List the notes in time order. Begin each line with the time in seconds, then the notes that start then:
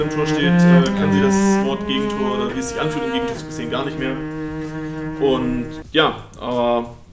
0.02 D#3
0.42 F3
0.84 G3
1.66 G#3
2.52 A#3
3.36 D#3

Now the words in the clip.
im Tor steht, äh, kann Ja. sie das Wort Gegentor oder wie es sich anfühlt, ein Gegentor zu kassieren, gar nicht mehr. Und ja, aber